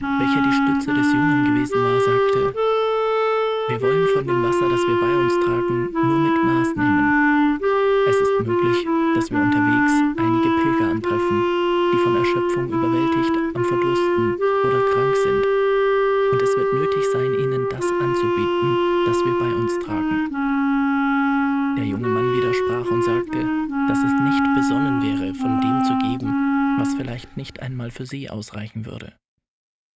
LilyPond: \new Staff \with { instrumentName = "clarinet" } { \time 4/4 \tempo 4 = 71 cis'4 d'4 g'4 a'4~ | a'8 g'8 f'2 e'4 | d'4 g'4 f'8 e'8 d'4 | e'4 f'2 e'4 |
f'4 g'2.~ | g'4 f'2~ f'8 dis'8 | cis'2 fis'4 f'8 dis'8 | cis'2 c'4 cis'4 | }